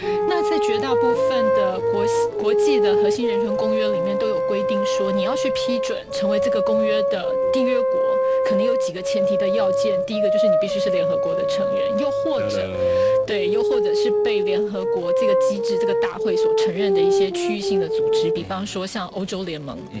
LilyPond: \new Staff \with { instrumentName = "horn" } { \time 4/4 \tempo 4 = 104 gis'4. ais'8 c''4 ais'4 | gis'4. ais'8 c''2~ | c''2~ c''8 cis''4.~ | cis''8 c''2. cis''8~ |
cis''4. dis''4 cis''4.~ | cis''2 c''4 gis'4~ | gis'4. ais'8 c''4 ais'4 | a'4 g'4 f'8 g'8 a'4 | }